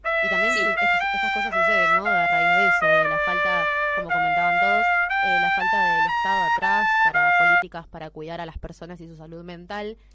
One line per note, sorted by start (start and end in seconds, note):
0.04 0.77 E5
0.77 1.00 F5
1.00 1.51 G5
1.51 2.02 E5
2.05 2.81 F5
2.81 3.04 D#5
3.04 4.05 D5
4.09 5.09 F5
5.09 5.60 G5
5.60 6.08 A5
6.08 6.59 A#5
6.61 7.12 A5
7.13 7.62 F5